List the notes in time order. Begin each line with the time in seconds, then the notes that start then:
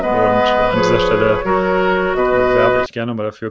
0.00 G#3 B3 B4 D#5
0.70 F3 G#4 C#5
1.44 F#3 F#4 A#4
2.14 B2 B4 D#5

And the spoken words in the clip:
Und äh, an dieser Stelle werbe ich gerne mal dafür.